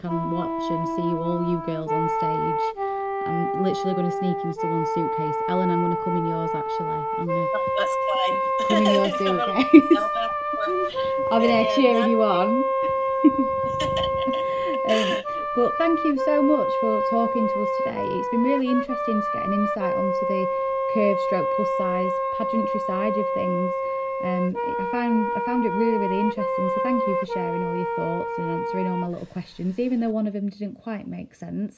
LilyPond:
\new Staff \with { instrumentName = "saxophone" } { \time 4/4 \tempo 4 = 66 e'2 a'4 g'4~ | g'4 a'2. | c''2 d''2 | c''1~ |
c''8. d''4 c''2 b'16~ | b'8 cis''16 d''4 c''2~ c''16~ | c''2. ais'4~ | ais'4 c''4 ais'2 | }